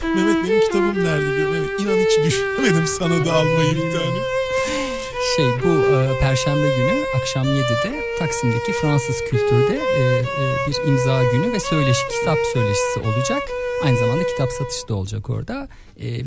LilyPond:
\new Staff \with { instrumentName = "violin" } { \time 4/4 \tempo 4 = 129 e'4 a'8 f'8 g'2 | a'4 g'4. fis'8 b'4 | c''2. b'4 | g'4 c''2. |
d''4 ais'2. | gis'4 c''4 cis''4 b'4~ | b'4 cis''4 ais'4 b'4 | cis''4 b'2. | }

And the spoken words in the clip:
Mehmet benim kitabım nerede diyor. Mehmet inan hiç düşünemedim sana da almayı bir tane. Şey bu e, perşembe günü akşam 7'de Taksim'deki Fransız Kültür'de e, e, bir imza günü ve söyleşi kitap söyleşisi olacak. Aynı zamanda kitap satışı da olacak orada. E,